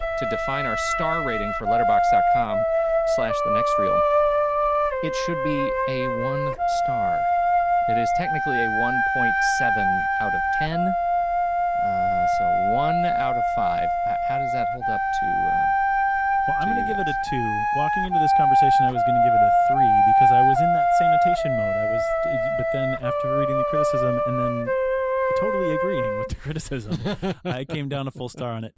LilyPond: \new Staff \with { instrumentName = "flute" } { \time 4/4 \tempo 4 = 73 e''2 f''4 e''4 | d''2 c''2 | f''2 g''2~ | g''4 f''2.~ |
f''2 g''2~ | g''4 gis''4 g''4 f''4 | g''4 f''4 e''2 | d''2 c''2 | }